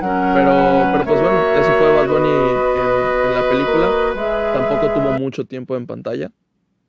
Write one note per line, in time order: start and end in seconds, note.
0.00 1.04 F#3
0.00 1.06 C#4
0.00 0.55 A#4
0.00 1.03 F#5
0.55 1.05 B4
1.04 2.06 A#3
1.04 4.17 F#4
1.04 2.08 C#5
1.04 2.06 E5
2.06 3.61 B3
2.06 5.18 B4
2.06 4.13 D#5
3.65 4.14 A#3
4.14 5.17 G#3
4.14 5.18 G#4
4.14 5.18 E5